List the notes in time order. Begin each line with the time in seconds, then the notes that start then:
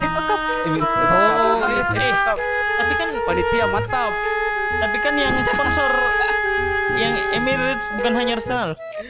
0.00 D#4
0.78 E4
1.60 F4
1.94 G4
2.37 G#4
3.13 A#4
3.87 G#4